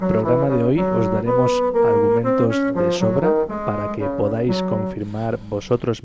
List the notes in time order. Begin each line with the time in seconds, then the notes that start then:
0.00 F#3
0.22 E3
0.46 C#3
0.76 F#3
1.24 B3
1.72 A#3
2.23 C4
2.47 C#4
2.74 F3
2.99 F#3
3.21 D#3
3.48 G#3
3.97 C#3
4.47 F#3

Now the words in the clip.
programa de hoy os daremos argumentos de sobra para que podáis confirmar vosotros